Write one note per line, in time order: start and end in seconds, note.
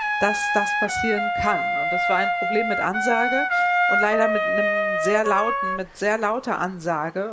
0.00 0.87 G#5
0.88 1.16 F#5
1.16 2.91 F5
2.92 3.49 F#5
3.49 4.08 F5
4.10 5.23 D#5
5.23 5.81 C#5